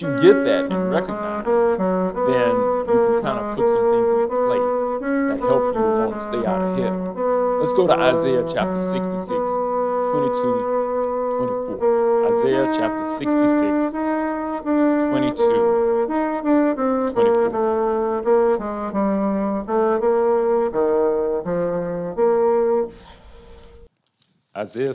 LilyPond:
\new Staff \with { instrumentName = "bassoon" } { \time 4/4 \tempo 4 = 84 cis'4 fis8 gis8 ais8 fis8 b4 | ais8 gis8 ais4 b4 cis'8 b8 | a8 gis8 fis4 b4 e4 | fis4 b2.~ |
b8 ais4 dis'4 d'4 dis'8~ | dis'8 d'4 ais4 dis'8 d'8 c'8 | ais8 a4 ais8 gis8 g4 a8 | ais4 dis4 f4 ais4 | }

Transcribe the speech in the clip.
you get that and recognize, then you can kind of put some things into place that help you to want to stay out of hell. Let's go to Isaiah chapter 66, 22, 24. Isaiah chapter 66, 22, 24. Isaiah